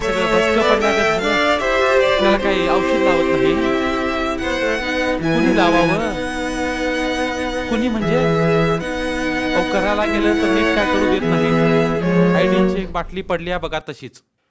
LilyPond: <<
  \new Staff \with { instrumentName = "violin" } { \time 4/4 \tempo 4 = 150 e''2 g''4 f''4 | e''4 d''4 c''2~ | c''4 e''2 fis''4~ | fis''4 gis''2 fis''4~ |
fis''1 | e''2 fis''2~ | fis''4 e''8 fis''2~ fis''8 | e''2 cis''2 | }
  \new Staff \with { instrumentName = "violin" } { \time 4/4 cis''4. d''8 e''4 d''4 | c''4. b'8 g'2~ | g'2. c''4 | b'1~ |
b'1~ | b'1~ | b'2 cis''4 b'8 fis'8 | gis'2. fis'4 | }
  \new Staff \with { instrumentName = "viola" } { \time 4/4 a'1 | g'4. f'8 e'2~ | e'1 | dis'4 e'2 dis'4~ |
dis'1 | gis'2 dis'2~ | dis'4 e'2 dis'4 | b2 gis4 ais4 | }
  \new Staff \with { instrumentName = "cello" } { \time 4/4 a4. b8 cis'8 a8 d'4 | e'8 f'8 g'8 g8 c'2~ | c'2. b8 a8 | b4 e8 fis8 gis8 e8 b4~ |
b1 | e2 b2~ | b4 gis4 a4 b4 | e2 f4 fis4 | }
>>